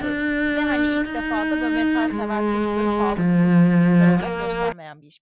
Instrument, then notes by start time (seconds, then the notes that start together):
cello
0.00 D4
1.05 D#4
2.11 G#3
3.17 F3
4.20 A#3